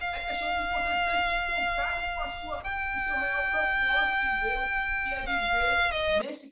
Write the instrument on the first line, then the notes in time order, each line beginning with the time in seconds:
violin
0.00 F5
2.63 G5
5.26 F5
5.91 D#5